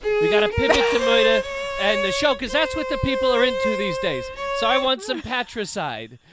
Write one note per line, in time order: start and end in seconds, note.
0.03 0.51 G#4
0.51 0.99 A#4
0.99 1.42 C5
1.42 2.40 C#5
2.48 4.36 C5
4.36 4.84 C#5